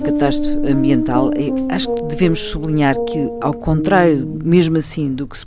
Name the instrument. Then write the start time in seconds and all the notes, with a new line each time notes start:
tuba
0.00 D4
0.72 D#4
1.11 D4
1.48 C4
1.84 A#3
2.20 G#3
2.92 A#3
3.69 D#3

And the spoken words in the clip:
catástrofe ambiental, eh, acho que devemos sublinhar que, ao contrário, mesmo assim, do que se